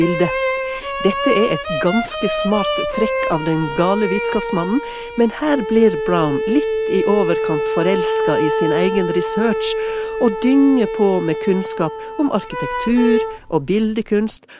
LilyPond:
\new Staff \with { instrumentName = "violin" } { \time 4/4 \tempo 4 = 144 c''2 cis''2 | dis''8 f''8 dis''4 d''4 c''4 | ais'1~ | ais'4 a'2.~ |
a'1~ | a'1~ | a'1~ | a'2 b'4 a'4 | }